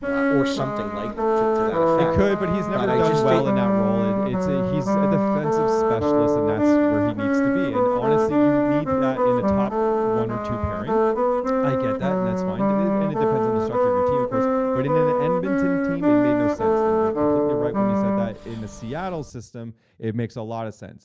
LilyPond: \new Staff \with { instrumentName = "bassoon" } { \time 4/4 \tempo 4 = 105 cis'4 gis4 a4 e4 | gis4 a4 g4. fis8~ | fis8 g4 a4 d4 d'8~ | d'8 cis'4 b8 a8 d'4 c'8 |
b8 g8 a4 gis4 a8 b8 | c'4 fis4 g4 a4 | b4 c'4 b4 cis'4 | d'4 a4 d4 g4 | }